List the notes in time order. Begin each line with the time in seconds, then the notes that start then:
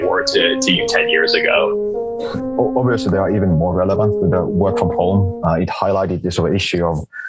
0.00 C#4
0.38 C4
0.77 A#3
1.54 G#3
1.93 A#3
2.33 C4
3.11 C#4
3.90 G#3
4.67 A#3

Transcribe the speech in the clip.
were to, to you ten years ago? Obviously, they are even more relevant with the work from home. Uh, it highlighted this sort of issue of